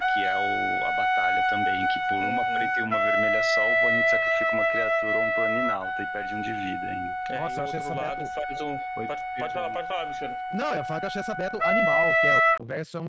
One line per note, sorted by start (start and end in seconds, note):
0.00 2.90 F#5
2.90 5.80 E5
5.80 11.60 F#5
11.60 12.56 E5